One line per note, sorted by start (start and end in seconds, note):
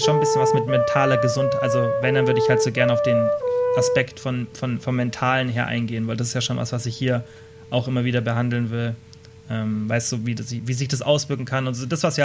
0.00 0.67 A4
0.67 1.35 D5
1.35 2.03 C#5
2.03 2.71 A4
2.75 3.40 D5
3.40 4.08 B4
4.08 11.58 A4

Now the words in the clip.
schon ein bisschen was mit mentaler Gesundheit. Also, wenn, dann würde ich halt so gerne auf den Aspekt von, von, vom Mentalen her eingehen, weil das ist ja schon was, was ich hier auch immer wieder behandeln will. Ähm, weißt du, wie, das, wie sich das auswirken kann und so, das, was wir